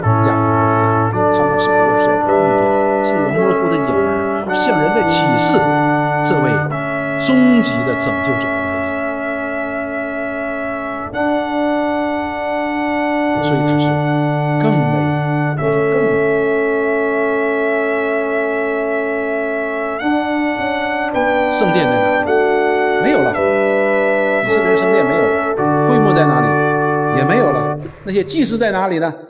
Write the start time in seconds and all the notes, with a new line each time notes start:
0.00 A2 C#4 E4 A4
1.12 F#3 D4 A4 D5
2.25 G3 B4 E5
3.32 A3 C#4 A4
3.91 G3
4.44 F#3 D4 F#5
5.00 E3
5.57 D3
6.68 A3 C#4 E5
11.12 D4 F#5
13.35 D3
15.57 A3 C#4 E5
19.99 D4 F#5
20.58 C#4
21.12 B3 B4 G5
22.24 A3 F#4 F#5
23.34 G3 B4 E5
24.46 A3 C#4 A4
25.57 D3 F#4 D5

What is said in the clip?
亚伦也好，他们只不过是在预表，是一个模糊的影儿，向人在启示这位终极的拯救者的来临。所以他是更美的，他是更美的。圣殿在哪里？没有了。以色列圣殿没有了。会幕在哪里？也没有了。那些祭司在哪里呢？